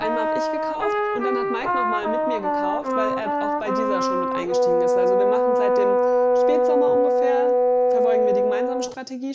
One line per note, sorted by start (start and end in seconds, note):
0.00 0.78 D#4
0.80 1.20 G#4
1.20 1.61 G4
1.65 2.02 F4
2.02 2.41 D#4
2.41 2.82 D4
2.82 3.22 C4
3.22 3.63 D4
3.65 4.45 C4
4.45 8.91 B3